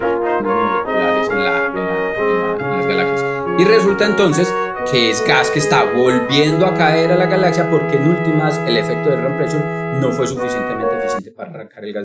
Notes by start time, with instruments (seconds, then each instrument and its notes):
0.00 tuba A#3, trombone C#4, horn F4, trumpet A#4
0.22 trombone D#4, trumpet C5
0.42 trombone F4, horn A#4, trumpet C#5
0.84 tuba C4, trombone D#4, horn G#4, trumpet D#5
1.29 trombone C#4, tuba C#4, trumpet F5
1.71 tuba F#3, horn A#4, trumpet D#5
2.16 tuba G#3, trombone C4, horn G#4
2.58 tuba C#3, trombone C#4, trumpet F5
3.44 tuba F3, trumpet C#5
3.86 tuba F#3, horn F#4, trumpet A#4
4.29 trombone F#4, horn A#4, trumpet C#5
4.73 tuba B3, horn B4, trumpet D#5
5.16 tuba A3
5.59 tuba G#3, trombone G#4
6.05 tuba B3, trombone A4
6.28 trombone F#4
6.45 tuba E3, trombone G#4, trumpet E5
10.35 tuba B3, trombone F#4, trumpet D#5
10.78 tuba A#3, horn C#5, trumpet C#5